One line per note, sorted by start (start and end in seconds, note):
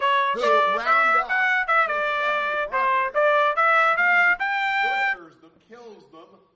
0.00 0.41 C#5
0.41 0.83 D5
0.85 1.27 E5
1.28 1.67 F#5
1.67 1.87 E5
1.87 2.70 D5
2.72 3.13 C5
3.14 3.55 D5
3.55 3.96 E5
3.96 4.38 F5
4.39 5.17 G5